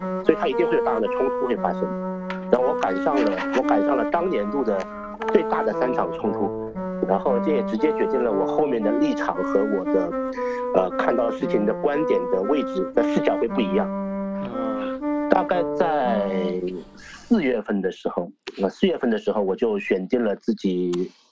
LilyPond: \new Staff \with { instrumentName = "bassoon" } { \time 4/4 \tempo 4 = 116 fis8 gis8 ais4 b4 fis4~ | fis4 b8 cis'8 d'8 cis'8 d'4 | gis2 a4 e4 | a,4 fis4 g4 a4 |
d4 d'4 cis'4 d'8 c'8 | b4 c'4 f4 b4 | c'4 d'4 g2 | c'4 d'4 d4 g4 | }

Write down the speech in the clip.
所以它一定会有大量的冲突会发生。然后我赶上了，我赶上了当年度的最大的三场冲突，然后这也直接决定了我后面的立场和我的呃看到事情的观点的位置的视角会不一样。啊，大概在四月份的时候，那四月份的时候，我就选定了自己，